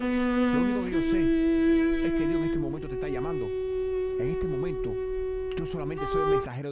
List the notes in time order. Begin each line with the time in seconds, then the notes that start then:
0.00 B3
0.92 E4
2.77 F#4
5.97 G4